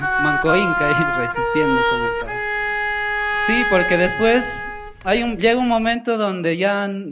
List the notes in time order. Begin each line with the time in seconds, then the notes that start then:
0.00 F#4
0.46 F4
1.34 A#4
2.26 G#4